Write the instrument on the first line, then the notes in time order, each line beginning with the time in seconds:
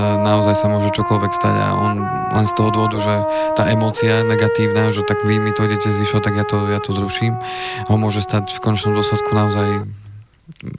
trombone
0.00 D#4
0.97 F4
1.97 F#4
2.44 F4
2.96 D#4
3.96 A#4
4.95 G#4
6.89 F#4
8.82 G#4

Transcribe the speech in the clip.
naozaj sa môže čokoľvek stať a on len z toho dôvodu, že tá emócia negatívna, že tak vy mi to idete zvyšovať, tak ja to, ja to zruším, ho môže stať v konečnom dôsledku naozaj